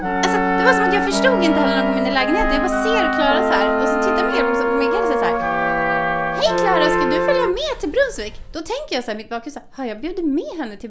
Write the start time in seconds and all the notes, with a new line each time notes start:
0.00 F#3 C#4 A4 F#5
1.09 G3 A#4 E5
2.16 G#3 C4 G#4 D#5
2.70 F#4
3.25 A3 F4
4.29 A#3 C#5
4.87 A#3
5.39 E3 G4
6.44 F3 F4 A4 C5